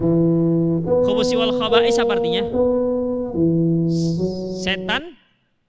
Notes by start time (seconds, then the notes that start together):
0.00 E3
0.86 B3
1.68 A#3
2.52 B3
3.34 E3
4.17 F#3